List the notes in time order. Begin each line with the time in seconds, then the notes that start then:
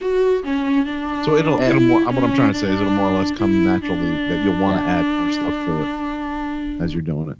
0.01 F#4
0.43 C#4
0.85 D4
1.65 E4
2.10 C#4
2.52 D4
3.39 E4
3.81 D4